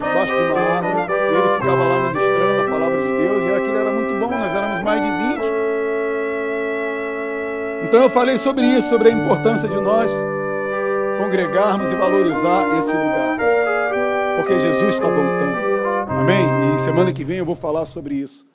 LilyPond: <<
  \new Staff \with { instrumentName = "trumpet" } { \time 4/4 \tempo 4 = 112 dis''4 d''8 dis''16 f''16 d''4 c''4 | d''4 e''2. | g''4 fis''4 e''2~ | e''1 |
fis''2 d''2~ | d''2 dis''4 f''4 | g''4 f''4 g''4 dis''4 | d''2 c''2 | }
  \new Staff \with { instrumentName = "horn" } { \time 4/4 d''8 c''4 b'16 a'16 b'4 g'4 | b'4 c''2. | a'1~ | a'1~ |
a'2 b'2~ | b'2 c''4 ais'4~ | ais'8 c''8 d''2 c''4~ | c''4 b'4 g'2 | }
  \new Staff \with { instrumentName = "trombone" } { \time 4/4 dis'8 g'8 gis'8 d'8 g'8 f'8 e'4 | g'1 | e'4 d'4 cis'2~ | cis'1 |
d'1 | g'2. f'4 | dis'4 ais'8 gis'8 g'2 | gis'4 g'8 f'8 dis'2 | }
  \new Staff \with { instrumentName = "tuba" } { \time 4/4 c'4 f4 g4 c4 | g4 c'2. | cis'4 d'4 a2~ | a1 |
d'4 d4 g2~ | g2 c'8 d'8 dis'8 d'8 | dis'4 ais4 b4 c'4 | f4 g4 c2 | }
>>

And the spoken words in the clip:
debaixo de uma árvore, e ele ficava lá ministrando a palavra de Deus, e aquilo era muito bom, nós éramos mais de 20. Então eu falei sobre isso, sobre a importância de nós congregarmos e valorizar esse lugar, porque Jesus está voltando. Amém? E semana que vem eu vou falar sobre isso.